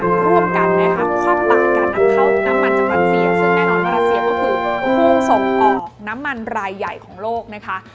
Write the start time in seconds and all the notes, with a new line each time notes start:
0.00 F3 F4 A4 C5
0.50 D#4 G4
0.95 A#3 D4 F4 D5
1.43 A3 C4
1.94 G3 A#3 G4 E5
2.42 C4
2.89 F3 A4 F5
3.37 F4
3.84 A#3 A#4 G5
4.35 C5
4.63 D5
4.81 C4 E4 C5
5.34 G4